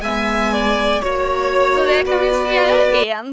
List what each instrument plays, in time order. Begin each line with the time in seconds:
0.00 cello G#3, viola B3, violin E5 G#5
0.53 violin D5
1.00 cello A#3, viola F#4, violin C#5
2.05 cello B3, violin B4 D5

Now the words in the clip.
tight. Så det kan vi si er jo én